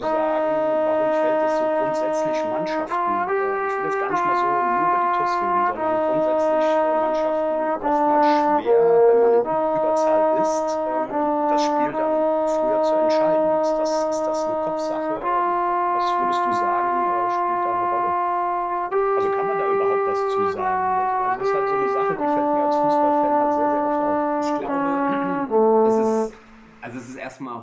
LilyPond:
\new Staff \with { instrumentName = "trombone" } { \time 4/4 \tempo 4 = 73 dis'2.~ dis'8 f'8 | g'4 f'2 dis'4~ | dis'4. d'4 ais4 dis'8~ | dis'4. d'4 dis'4.~ |
dis'2~ dis'8 f'4.~ | f'2. g'4~ | g'4 fis'4 g'4 d'4~ | d'2 cis'4 a4 | }